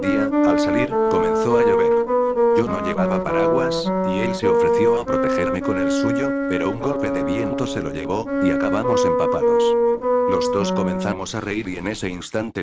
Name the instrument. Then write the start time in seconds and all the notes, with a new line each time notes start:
bassoon
0.00 C#4
0.29 D4
0.89 A3
1.47 A#3
2.05 B3
2.34 A#3
2.65 G#3
2.95 F#3
3.25 E3
3.83 F#3
4.41 A#3
5.05 C4
5.59 C#4
6.78 C#3
8.24 C#4
8.80 B3
9.39 A#3
10.00 B3
10.58 F#3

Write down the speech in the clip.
día, al salir, comenzó a llover. Yo no llevaba paraguas, y él se ofreció a protegerme con el suyo, pero un golpe de viento se lo llevó, y acabamos empapados. Los dos comenzamos a reír y en ese instante